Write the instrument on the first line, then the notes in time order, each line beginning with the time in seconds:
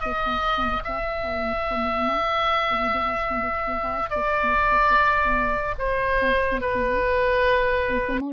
oboe
0.00 D#5
0.84 E5
4.10 D5
5.78 C5
6.61 B4